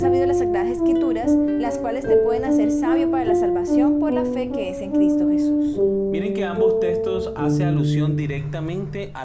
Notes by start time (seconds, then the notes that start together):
0.00 F4
0.77 E4
1.23 D4
1.63 C#4
2.05 A3
2.45 D4
2.83 E4
3.26 F4
3.67 D4
4.08 B3
4.49 C#4
4.91 D4
5.76 G3
6.55 A3
7.38 D3